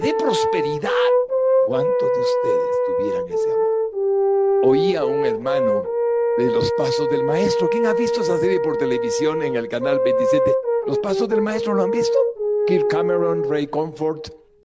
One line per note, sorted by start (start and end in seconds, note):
0.00 0.83 A4
0.85 1.28 B4
1.28 1.70 C5
1.70 3.29 B4
3.29 3.92 A4
3.92 4.98 G4
4.98 5.41 A4
5.44 5.84 C5
5.84 9.78 A#4
9.79 10.63 C5
10.63 10.82 A#4
10.82 11.04 G#4
11.06 11.28 G4
11.29 11.50 A4
11.50 12.36 A#4
12.36 13.63 G#4